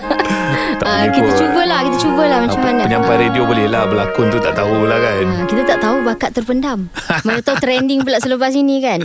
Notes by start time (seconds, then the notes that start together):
0.00 G#3 D#4 C5 G#5
0.83 C#4 G#4 F5
1.24 D#4 F#5
1.64 F3 F4 C#5 G#5
2.05 F#3 A#4
2.46 G#3 D#4 C5 F#5
2.88 A#3 C#4 C#5
3.30 G#3 F5
3.71 F#3 A#4 D#5
4.13 D#3 C5
4.34 A#4
4.54 G#3 G#4 C5
5.12 F#4
5.34 C#3 F4 G#4 C#5